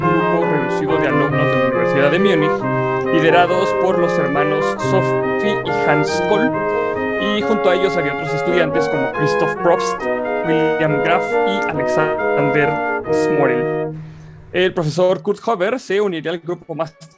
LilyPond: <<
  \new Staff \with { instrumentName = "trumpet" } { \time 4/4 \tempo 4 = 138 c''4 b'4 c''8 d''8 dis''4 | d''2 c''4 dis''8 d''8 | c''4 d''2 c''4 | dis''4 f''4 g''4 c''4 |
dis''4 f''2. | fis''4 gis''4 cis''4 dis''8 f''8 | fis''4 f''2 dis''4 | f''2 dis''2 | }
  \new Staff \with { instrumentName = "horn" } { \time 4/4 gis'4. g'4 b'8 c''4~ | c''4 b'4 g'2 | c''2 b'4 g'4~ | g'4 ais'2 gis'4~ |
gis'2. cis''4~ | cis''4 b'4 ais'4 fis'8 gis'8 | ais'4 b'4 ais'8 gis'8 fis'4 | b'4 ais'8 gis'8 fis'2 | }
  \new Staff \with { instrumentName = "trombone" } { \time 4/4 f'8 dis'8 d'4 dis'8 f'8 g'4 | gis'4 g'8 f'8 dis'4 c'8 d'8 | dis'4 gis'4 g'8 f'8 dis'4~ | dis'4 d'4 dis'2~ |
dis'8 c'8 cis'2 gis'4 | cis'8 dis'8 f'4 fis'8 f'8 dis'4~ | dis'2 d'4 dis'4~ | dis'4 d'4 ais2 | }
  \new Staff \with { instrumentName = "tuba" } { \time 4/4 f2 dis8 d8 c8 c'8 | f4 g4 c4 c'8 ais8 | gis8 g8 f4 g4 c4 | c'8 ais8 gis8 g8 f8 dis8 gis8 ais8 |
c'8 gis8 cis'2~ cis'8 b8 | ais4 gis4 fis4 b4 | ais4 gis4 ais4 b8 ais8 | gis4 ais4 dis2 | }
>>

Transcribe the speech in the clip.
grupo reducido de alumnos de la Universidad de Múnich, liderados por los hermanos Y Hans Kohl, y junto a ellos había otros estudiantes como Christoph Probst, William Graf y Alexander Smorel. El profesor Kurt Hover se uniría al grupo más